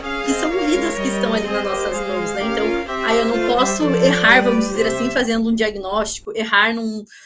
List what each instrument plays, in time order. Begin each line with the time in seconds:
0.00 cello C#4, viola G#4, violin F5
0.27 cello C4, violin D#5
0.50 cello A#3, viola A#4, violin C#5
0.72 cello G#3
0.96 cello G3, violin D#5
1.42 cello C4, viola G#4, violin C5
1.67 cello A#3, viola G4
1.91 cello G#3, viola G#4, violin F5
2.38 cello C#4, viola G4, violin A#4
2.60 viola F4
2.85 cello C4, viola G4, violin C5 E5
3.09 cello A#3
3.31 cello A3, viola F4, violin F5
3.57 cello G3, viola G4, violin E5
3.79 cello F3, viola A4, violin D5
4.25 cello G3, viola G4, violin B4
4.73 cello C3, violin C5 E5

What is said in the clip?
que são vidas que estão ali nas nossas mãos, né? Então, aí eu não posso errar, vamos dizer assim, fazendo um diagnóstico, errar num,